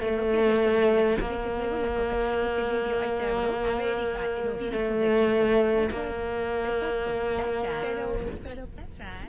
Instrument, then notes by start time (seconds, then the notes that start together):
cello
0.00 A3
1.20 A#3
4.72 A3
5.90 A#3